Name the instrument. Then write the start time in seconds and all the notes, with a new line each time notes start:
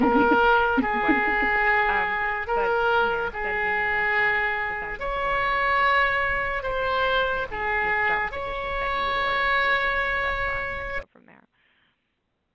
oboe
0.00 A#4
0.81 G#4
2.47 A#4
3.33 G#4
4.99 C#5
6.62 C5
7.51 G#4
8.31 C#5